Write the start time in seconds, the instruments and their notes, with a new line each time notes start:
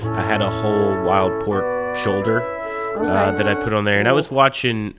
0.00 tuba A2, trombone C#4, horn E4, trumpet A4
0.76 tuba A3
1.48 tuba B3, trombone F#4, horn B4, trumpet D5
2.20 tuba C#4, trombone E4, trumpet E5
2.62 horn A4
2.97 trombone D4, tuba D4, trumpet F#5
3.34 trombone C#4